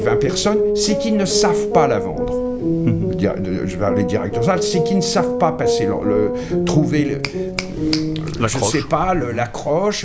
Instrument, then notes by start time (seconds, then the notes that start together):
tuba
0.00 G#3
0.25 F#3
0.43 G#3
0.87 C#4
1.28 G#3
1.70 A#3
2.16 B3
2.61 E3
3.00 F#3
3.86 B3
4.32 A#3
4.52 G#3
4.73 A#3
5.16 B3
5.62 A#3
6.03 B3
6.50 F3
6.93 C#3
7.32 F#3
7.77 D#3